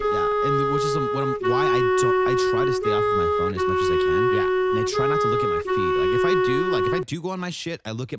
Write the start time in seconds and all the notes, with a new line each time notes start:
0.00 G#4
1.40 F#4
2.81 G#4
3.55 F#4
4.91 G#4
5.65 F#4